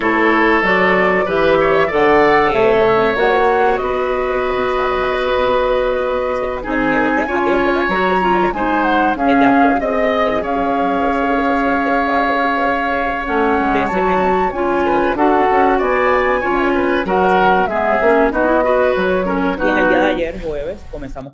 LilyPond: <<
  \new Staff \with { instrumentName = "flute" } { \time 4/4 \tempo 4 = 95 cis''4 d''4 e''4 fis''4 | e''4 fis''4 dis''2~ | dis''2~ dis''8 gis''4.~ | gis''8 ais''4 gis''8 fis''8 f''4 dis''8~ |
dis''8 f''2.~ f''8~ | f''4 fis''4 a''4 gis''4 | fis''4 gis''2 fis''4 | e''4 dis''4 cis''4 b'4 | }
  \new Staff \with { instrumentName = "oboe" } { \time 4/4 a'2 b'8 cis''8 d''4 | cis''2 b'2~ | b'2~ b'8 gis'4 cis''8~ | cis''4. c''4 gis'4 dis''8~ |
dis''8 cis''2.~ cis''8~ | cis''2.~ cis''8 b'8 | a'4 d''4 cis''8 b'8 ais'4 | gis'4 fis'8 b'4 ais'8 fis'4 | }
  \new Staff \with { instrumentName = "clarinet" } { \time 4/4 e'4 fis'4 g'4 a'4~ | a'4 fis'2.~ | fis'2~ fis'8 dis'4 f'8~ | f'8 fis'8 f'8 dis'4 cis'4 gis'8~ |
gis'1~ | gis'4 cis'4 fis'4 f'4 | fis'2 f'4 fis'4 | b8 cis'8 dis'16 e'16 fis'4 cis'8 dis'4 | }
  \new Staff \with { instrumentName = "bassoon" } { \time 4/4 a4 fis4 e4 d4 | a4 ais4 b2~ | b2~ b8 c'4 cis'8~ | cis'8 fis4 gis4 cis'4 c'8~ |
c'8 cis'2.~ cis'8~ | cis'4 a8 gis8 fis4 cis'4 | d'8 cis'8 b4 cis'4 fis4 | gis8 ais8 b4 fis4 b,4 | }
>>